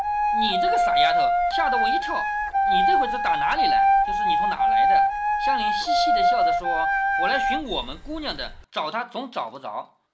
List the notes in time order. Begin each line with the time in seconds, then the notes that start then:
0.00 G#5
0.51 F5
1.51 G5
1.99 G#5
2.52 G5
3.03 G#5
3.55 G5
4.03 G#5
4.57 G5
5.08 G#5
5.85 F5
6.63 G5